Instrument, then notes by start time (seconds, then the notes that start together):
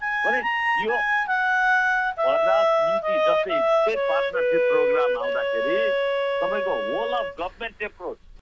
clarinet
0.00 G#5
0.42 A#5
0.87 G#5
1.27 F#5
2.16 E5
3.02 D#5
3.48 E5
3.92 C#5
4.33 B4
5.20 C#5